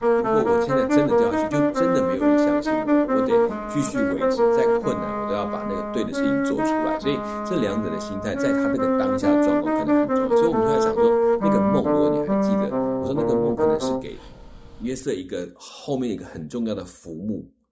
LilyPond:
\new Staff \with { instrumentName = "bassoon" } { \time 4/4 \tempo 4 = 137 ais8 a8 ais8 c'8 d'8 ais8 dis'8 d'8 | c'4 d'4 dis'8 d'8 c'8 ais8 | gis4 cis'8 c'8 ais4 gis4~ | gis2 cis'4 dis'4 |
gis2. cis'4 | c'4 d'4 dis'8 d'8 c'8 ais8 | a4 ais4 g4 d4 | g4 c4 ais,4 dis8 c8 | }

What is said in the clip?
如果我现在真的掉下去，就真的没有人相信我了。我得继续维持，再困难我都要把那个对的事情做出来。所以这两者的心态，在他那个当下的状况可能很重要。所以我们就在想说，那个梦，如果你还记得，我说那个梦可能是给约瑟一个后面一个很重要的浮木，